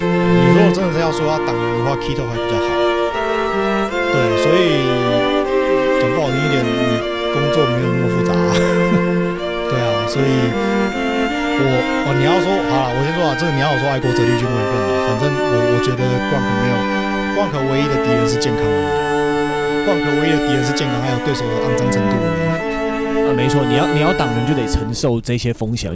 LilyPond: <<
  \new Staff \with { instrumentName = "violin" } { \time 4/4 \tempo 4 = 77 c''4 ais'2 d''4 | e''4 f''8 dis''8 d''4 c''4 | f''8 dis''8 d''4 c''2 | d''4 f''2.~ |
f''8 g''4. ais''8 a''4.~ | a''8 g''2 e''4 fis''8~ | fis''1 | e''2 fis''2 | }
  \new Staff \with { instrumentName = "violin" } { \time 4/4 a'4 f'2 ais'4~ | ais'4 c''4 g'2 | f'1~ | f'2~ f'8 ais'4.~ |
ais'2~ ais'8 dis''4 d''8~ | d''8 b'2 a'4.~ | a'2. b'4~ | b'4 a'2. | }
  \new Staff \with { instrumentName = "viola" } { \time 4/4 f'4 d'2 f'4 | g'4 f'4. d'8 dis'4 | c'4 ais4 a2 | ais4 c'8 ais8 c'8 d'8 dis'8 f'8 |
d'8 dis'4. f'8 g'4 fis'8~ | fis'8 d'2 cis'4 d'8~ | d'1~ | d'4 cis'4 d'4 cis'4 | }
  \new Staff \with { instrumentName = "cello" } { \time 4/4 f4 ais,2 ais4 | a8 g8 a4 b4 c'4 | a4 ais4 f2 | ais4 a8 g8 a8 ais8 c'8 d'8 |
ais8 dis'4. d'8 c'4 d'8~ | d'8 g2 a4 d8~ | d4. d'4 cis'8 b8 a8 | g8 e8 a4 d2 | }
>>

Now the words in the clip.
对，你如果真的是要说要挡人的话，Kito 还比较好。对的，对，绝对。对，所以讲不好听一点，你工作没有那么复杂。对啊，所以 我哦，你要说好了，我先说啊，这个你要说爱国者绿军我也认了，反正我我觉得 Gronk 没有 Gronk 唯一的敌人是健康而已啦。Gronk 唯一的敌人是健康，还有对手的肮脏程度而已。啊，没错，你要你要挡人就得承受这些风险。